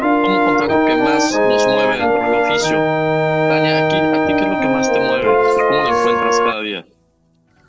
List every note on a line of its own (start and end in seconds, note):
0.00 0.66 D4
0.00 0.65 F4
0.00 1.28 A#4
0.00 0.66 F5
0.68 0.98 D#4
0.68 1.32 D#4
0.68 1.31 G5
0.98 1.31 D4
1.28 1.98 G#3
1.28 1.97 D#4
1.28 1.93 C5
1.28 1.96 G#5
1.97 2.61 A#3
1.97 2.59 D4
1.97 4.58 A#4
1.97 2.63 F5
2.59 3.91 D#3
2.59 5.20 D#4
2.59 5.22 G5
3.91 4.24 D#4
4.25 4.57 D4
4.57 4.87 C4
4.57 5.89 C5
4.87 5.20 A#3
5.22 5.87 A3
5.22 6.53 F4
5.22 5.55 F5
5.58 5.88 D#5
5.87 6.52 A#3
5.87 6.53 A#4
5.87 6.53 C#5